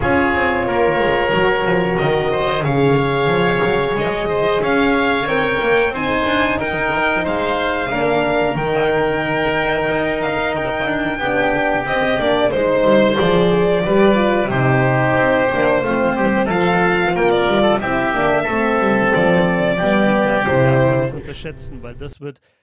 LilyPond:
<<
  \new Staff \with { instrumentName = "violin" } { \time 4/4 \tempo 4 = 91 cis''2. dis''4 | f''2 dis''4 f''4 | g''4 gis''4 g''4 f''4~ | f''4 g''2~ g''8 f''8 |
g''2 dis''8 d''8 c''4 | d''2 c''2~ | c''4 f''4 g''16 d''8. e''4~ | e''4 d''2 c''4 | }
  \new Staff \with { instrumentName = "oboe" } { \time 4/4 gis'4 ais'2~ ais'8 c''8 | cis''2~ cis''8 c''8 cis''4~ | cis''4 c''4 ais'4 c''4 | ais'1~ |
ais'4 g'2 c''4~ | c''4 b'4 g'2 | f'8 g'8 a'4 ais'8. a'16 g'4 | a'2 g'2 | }
  \new Staff \with { instrumentName = "horn" } { \time 4/4 f'2 fis'2 | gis'1 | ais'4 dis'2. | d'4 dis'2.~ |
dis'4 d'4 c'8 d'8 dis'4 | gis'4 g'8 f'8 dis'4. d'8 | c'4 f'2 e'8 d'8 | c'2 b4 e'4 | }
  \new Staff \with { instrumentName = "double bass" } { \time 4/4 cis'8 c'8 ais8 gis8 fis8 f8 dis4 | cis4 f8 fis8 gis4 cis'4 | c'8 ais8 c'8 d'8 dis'4 gis4 | ais4 dis2 dis'4~ |
dis'8 d'8 b4 c'8 ais8 gis8 g8 | f4 g4 c4 c'8 ais8 | a8 g8 f4 ais8 g8 c'8 ais8 | a8 g8 f4 g4 c4 | }
>>